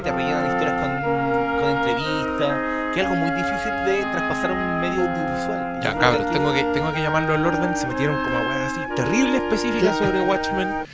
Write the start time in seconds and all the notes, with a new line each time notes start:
0.00 F3 C4 A4 F5
1.01 A#3 C#4 A#4
1.98 C4 D#4 D#5
2.47 G#4
2.98 C#4 F5
3.95 G#3 C4 D#5
4.95 F3 F5
5.92 A#3 D4 A#4
6.91 D#4 G5
7.42 D4
7.88 C4 C5 G#5
8.87 D4 F4 A#4
9.85 D#4 G5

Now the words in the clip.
te rellenan historias con, con entrevistas, que es algo muy difícil de traspasar a un medio audiovisual. Y Ya, cabros, aquí- tengo, que, tengo que llamarlo al orden. Se metieron como a weas así terribles específicas Sí. sobre Watchmen.